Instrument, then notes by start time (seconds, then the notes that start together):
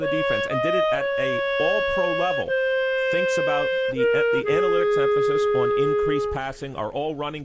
clarinet
0.00 C#5
0.49 D#5
0.97 C#5
2.46 C5
3.95 A#4
4.43 G#4